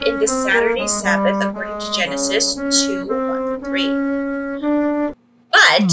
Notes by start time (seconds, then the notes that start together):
0.00 C#4
0.26 C4
0.51 A#3
0.77 G#3
1.02 G3
1.53 G#3
2.04 C#3
2.55 C#4
3.08 C4
3.60 C#4
4.60 D4